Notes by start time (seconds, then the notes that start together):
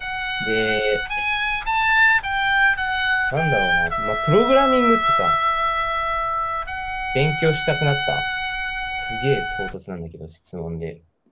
0.00 F#5
1.09 G#5
1.65 A5
2.23 G5
2.77 F#5
3.36 G5
3.90 E5
6.66 F#5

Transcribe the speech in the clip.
で、なんだろうな、まあ、プログラミングってさ、勉強したくなった？すげえ唐突なんだけど、質問で。